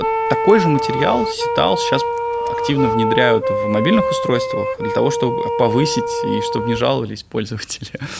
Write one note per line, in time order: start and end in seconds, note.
0.00 1.36 A4
1.37 2.73 A#4
2.74 3.40 A4
3.40 4.76 C5
4.77 6.82 A#4